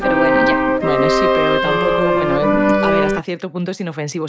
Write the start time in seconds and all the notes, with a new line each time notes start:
0.00 C3 D#4 G4 C5
0.79 C4 G4 C5 D#5
1.62 F3 G#4 D5
2.00 F4
2.40 G3 D4 B4
2.78 G4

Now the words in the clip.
Pero bueno, ya. Bueno, sí, pero tampoco, bueno, eh, a ver, hasta cierto punto es inofensivo.